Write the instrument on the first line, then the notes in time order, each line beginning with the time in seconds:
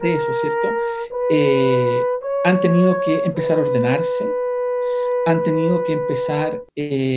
horn
0.00 A#4
1.10 B4
2.21 C#5
3.34 B4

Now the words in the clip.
de eso, ¿cierto? Eh, han tenido que empezar a ordenarse, han tenido que empezar